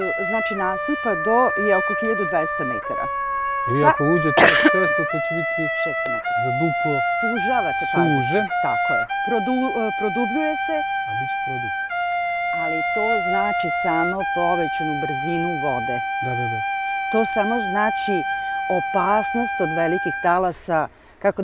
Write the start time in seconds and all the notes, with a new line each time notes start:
0.00 E5
0.56 D5
2.83 C#5
3.96 D5
5.08 E5
6.24 F5
7.35 G5
8.49 F5
9.08 G5
11.89 F5
14.19 G5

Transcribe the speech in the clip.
znači, nasipa do je oko 1200 metara. I Sa... ako uđete od 600, to će biti 600 metara. za duplo Sužavate, sužen. pazite. Tako je. Produ, e, produbljuje se. A bit će produblj. Ali to znači samo povećanu brzinu vode. Da, da, da. To samo znači opasnost od velikih talasa, kako